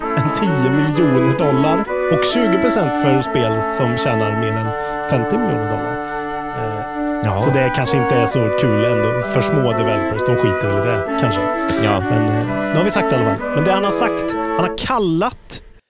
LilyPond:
<<
  \new Staff \with { instrumentName = "flute" } { \time 4/4 \tempo 4 = 130 a'2 b'4 a'4 | d''4 e''4 fis''4 e''4~ | e''2 fis''2~ | fis''1 |
g''4 fis''4 d''2 | e''2 dis''4 e''4~ | e''2 fis''4 e''4~ | e''4 d''2 cis''4 | }
  \new Staff \with { instrumentName = "trumpet" } { \time 4/4 e'4 fis'4 gis'4 e'4 | b'4 a'2.~ | a'1~ | a'1 |
b'4 cis''4 b'2~ | b'4 a'4 b'2 | a'4. g'8 fis'4 b'4 | a'4 b'4 gis'4 a'4 | }
  \new Staff \with { instrumentName = "viola" } { \time 4/4 cis'4. d'4 e'8 cis'4 | fis'4 e'4 d'4 cis'4~ | cis'2 d'2~ | d'1~ |
d'4 cis'4 fis'2 | g'4 fis'8 e'8 fis'4 g'4 | cis'8 d'8 e'4 d'2 | cis'4 b4 e'2 | }
  \new Staff \with { instrumentName = "bassoon" } { \time 4/4 a8 gis8 fis4 e4 a,4 | b4 cis'4 d'4 a4~ | a2 d2~ | d2. d'4 |
b4 ais4 b2 | g4 c'4 b4 e4 | a8 b8 cis'4 d'4 g4 | a4 gis4 e4 a4 | }
>>